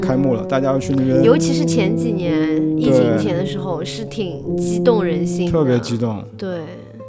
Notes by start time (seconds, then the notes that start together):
0.00 F#3
1.10 E3
2.24 D#3
3.30 C#3
4.46 F3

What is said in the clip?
开幕了，大家要去那边尤其是前几年疫情前的时候，是挺激动人心的，特别激动，对，